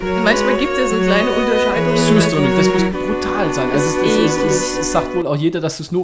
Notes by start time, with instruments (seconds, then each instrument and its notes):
0.00 cello F#3, viola F#4, violin A#4 C#5
0.28 cello G#3, violin B4
0.58 cello A#3, violin C#5
0.90 cello F#3
1.15 cello B3, violin D#5
1.45 violin B4
1.72 cello E3, viola G#4, violin C#5
2.33 cello F#3, viola F#4, violin A#4
2.76 viola E4
2.91 cello B3, viola D4, violin F#4 B4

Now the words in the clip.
manchmal gibt es ja so kleine Unterscheidungen. Surströmming, das muss brutal sein. Also es, ist es, es, es, es sagt wohl auch jeder, dass du es nur